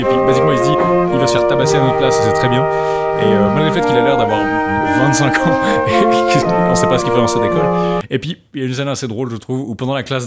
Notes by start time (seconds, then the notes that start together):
0.00 C4 G4 C5 D#5
0.29 A#3
0.52 G#3 F4
0.82 F3
1.07 A#3 A#4 D5
1.62 D#3 G4 D#5
3.19 G3
3.74 A#3 D4 F5
4.27 D#4 G5
4.84 D4
5.37 C4 C5
5.62 A#3
5.86 A3 F4 F5
6.43 F3 A4 D#5
6.96 A#3 A#4 D5
7.51 F3 G#4